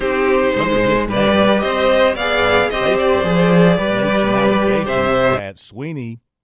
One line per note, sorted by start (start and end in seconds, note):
0.00 0.51 C4
0.00 1.08 D#4
0.00 0.53 G4
0.00 1.07 C5
0.53 1.08 G#3
0.53 1.07 C5
1.08 1.62 G3
1.08 2.16 G4
1.08 1.62 B4
1.08 1.60 D5
1.60 2.15 C4
1.60 2.15 C5
1.60 2.14 D#5
2.15 2.69 B3
2.15 2.73 G#4
2.15 2.69 D5
2.15 2.69 F5
2.69 3.24 C4
2.69 3.24 G4
2.69 3.76 C5
2.69 2.97 D#5
2.98 4.87 D5
3.24 3.77 F3
3.24 3.78 G#4
3.76 4.86 G3
3.76 5.39 G4
3.76 4.84 B4
4.85 5.39 C3
4.85 5.39 C5
4.85 5.39 E5